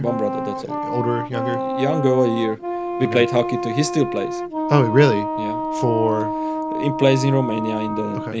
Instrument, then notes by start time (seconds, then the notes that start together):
saxophone
0.00 C4
0.64 D4
1.29 C4
2.57 F4
4.48 D#4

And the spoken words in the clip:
one brother. That's all. older, younger. Younger a year. We played hockey too. He still plays. Oh, really? Yeah, For he plays in Romania. In the Okay.